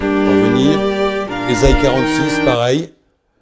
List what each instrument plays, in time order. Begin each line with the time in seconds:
0.00 cello G3, viola A#3, violin D4 G4
0.63 violin G4 D5
1.26 cello A#2, viola D4, violin A#4 F5
1.91 cello D#3, viola D#4, violin G5
2.25 viola D4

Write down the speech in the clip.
je peux revenir. Ésaïe 46, pareil.